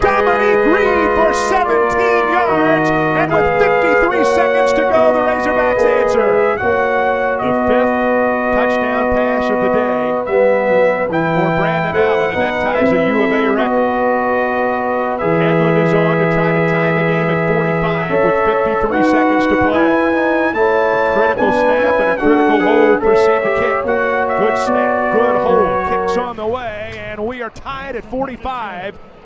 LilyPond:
<<
  \new Staff \with { instrumentName = "trumpet" } { \time 4/4 \tempo 4 = 73 dis''2 d''4 dis''4 | f''4 fis''4 dis''4. e''8 | fis''4 dis''2.~ | dis''8 e''4 g''4 fis''4 e''8~ |
e''8 dis''2 e''4.~ | e''2. fis''4 | gis''4 a''4 gis''4 fis''4 | e''4 fis''8 e''8 d''4 cis''4 | }
  \new Staff \with { instrumentName = "horn" } { \time 4/4 b'2 ais'2 | b'4 cis''4 b'2 | cis''4 b'2.~ | b'2~ b'8 c''8 b'4 |
a'8 b'2.~ b'8~ | b'2 cis''4 b'4~ | b'4 cis''4 b'4 a'8 b'8 | cis''2~ cis''8 b'4 ais'8 | }
  \new Staff \with { instrumentName = "trombone" } { \time 4/4 gis'4 f'2 fis'4 | gis'4 fis'2 gis'4 | fis'1~ | fis'8 b4 e'4. dis'8 e'8~ |
e'8 fis'2 gis'4.~ | gis'2 a'4 fis'4 | e'8 dis'8 e'4 d'8 e'8 fis'8 gis'8 | a'8 g'8 fis'2. | }
  \new Staff \with { instrumentName = "tuba" } { \time 4/4 gis2 ais4 dis4 | gis4 ais4 b4 ais8 gis8 | ais4 b2.~ | b8 g8 fis8 e4 a8 b8 c'8~ |
c'8 b2 e4.~ | e2 cis'4 dis'4 | e'4 a4 b8 cis'8 d'4 | a4 ais4 b4 fis4 | }
>>